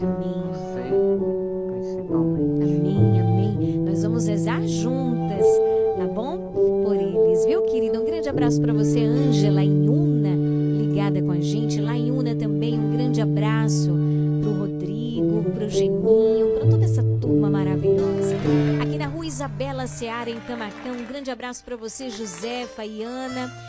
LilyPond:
\new Staff \with { instrumentName = "tuba" } { \time 4/4 \tempo 4 = 101 fis4. g8 fis4. e8 | d4 a,4 e2~ | e4 a4 fis4 g4 | a2 d2~ |
d1~ | d1~ | d4. e8 fis8 g8 a4 | a,4 d4 g4 d4 | }